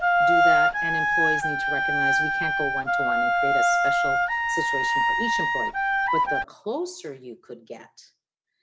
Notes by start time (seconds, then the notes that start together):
0.00 F5
0.72 G#5
1.41 G5
2.85 F5
4.28 A#5
5.73 G5
6.07 B5
6.25 G5